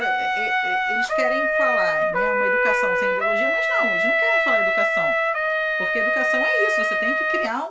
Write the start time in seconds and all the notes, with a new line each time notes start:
0.00 F#5
1.09 D#5
2.14 B4
3.20 E5
5.34 D#5